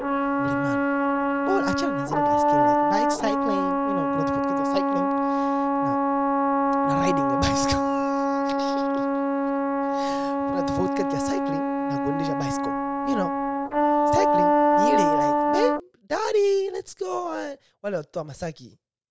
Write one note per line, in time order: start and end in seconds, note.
0.00 2.11 C#4
2.13 3.18 D4
3.20 13.71 C#4
13.71 15.80 D4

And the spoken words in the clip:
mlimani. Bora achana na zile baiskeli like bike cycling you know kuna tofauti kati ya cycling na na riding a bicycle. Kuna tofauti kati ya cycling na kuendesha bicycle you know. Cycling ni ile like "Babe, daddy let's go uh," wale watoto wa masaki